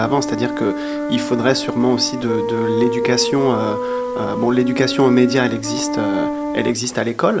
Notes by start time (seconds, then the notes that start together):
0.00 D4
2.25 A#3
3.35 B3
4.50 C#4
5.61 D4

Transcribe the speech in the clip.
avant, c'est-à-dire que il faudrait sûrement aussi de, de l'éducation. Euh, bon, l'éducation aux médias, elle existe, euh, elle existe à l'école.